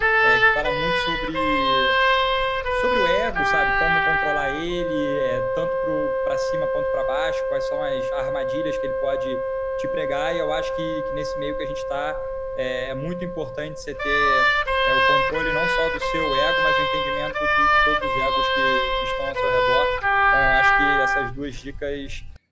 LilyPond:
\new Staff \with { instrumentName = "oboe" } { \time 4/4 \tempo 4 = 90 a'4 b'4 c''2 | b'4 g'2 c''4~ | c''1~ | c''1~ |
c''1~ | c''4 d''4 c''4 b'4 | c''2 d''4 c''4~ | c''4 b'4 g'2 | }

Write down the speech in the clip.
é, que fala muito sobre, sobre o ego, sabe? Como controlar ele, é, tanto para cima quanto para baixo, quais são as armadilhas que ele pode te pregar, e eu acho que, que nesse meio que a gente está, é, é muito importante você ter é o controle não só do seu ego, mas o entendimento do, de todos os egos que, que estão ao seu redor. Então, eu acho que essas duas dicas